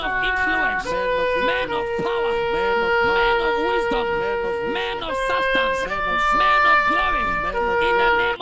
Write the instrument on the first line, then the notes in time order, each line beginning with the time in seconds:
oboe
0.00 F#4
0.84 B4
1.68 A#4
5.08 C5
5.89 D5
7.53 A#4